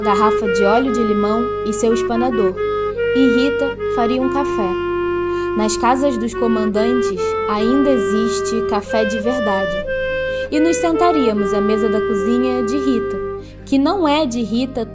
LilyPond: \new Staff \with { instrumentName = "clarinet" } { \time 4/4 \tempo 4 = 143 gis'4 ais'4 gis'2~ | gis'8 fis'8 f'8 fis'8 gis'4 ais'4~ | ais'4 gis'4 f'2~ | f'2. fis'4 |
g'4 a'4 g'2~ | g'4 c''4 d''4. c''8~ | c''4 b'4 a'4 g'4~ | g'1 | }